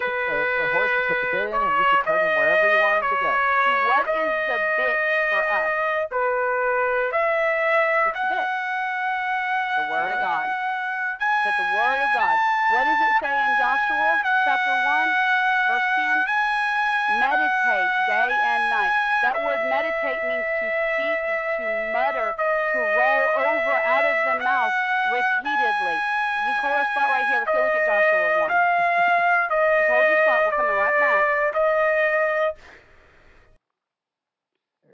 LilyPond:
\new Staff \with { instrumentName = "trumpet" } { \time 4/4 \tempo 4 = 59 b'4. cis''8 dis''4 cis''4 | dis''2 b'4 e''4 | fis''2. gis''4 | a''4 gis''4 fis''2 |
gis''4 fis''4 gis''4 e''4~ | e''2 dis''4 e''4 | fis''4 gis''2 dis''4 | f''4 dis''4 d''4 dis''4 | }